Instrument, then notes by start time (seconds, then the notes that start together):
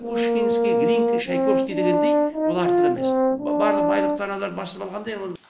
horn
0.00 A#3
1.25 C4
1.69 D4
2.32 D#4
2.55 F4
2.96 C4
3.38 D4